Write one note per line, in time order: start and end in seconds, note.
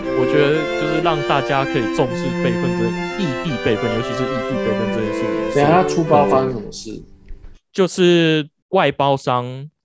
0.00 0.52 C3
0.00 0.51 E4
0.00 0.52 G4
0.00 0.53 C5
0.51 1.04 A3
0.51 1.54 F4
0.51 1.02 C5
0.51 1.03 F5
1.02 1.57 A#3
1.02 1.53 D5
1.02 2.06 G5
1.56 2.07 C4
1.56 2.07 E4
1.56 2.95 C5
2.07 3.09 F3
2.07 3.44 F4
2.07 3.47 A5
2.95 3.21 F5
3.09 3.48 C4
3.22 3.47 E5
3.44 3.99 B3
3.44 4.85 G4
3.44 4.24 D5
3.44 3.72 G5
3.74 4.00 F5
3.99 4.50 C4
3.99 4.53 E5
4.27 4.78 C5
4.51 5.00 G3
4.51 5.02 D5
4.78 5.55 B4
4.90 5.02 F4
5.00 5.52 A3
5.00 5.53 E4
5.00 6.01 C5
5.52 6.04 D3
5.52 6.06 F#4
5.52 6.06 A4
6.01 6.57 G3
6.01 6.57 D4
6.01 6.57 G4
6.01 6.53 B4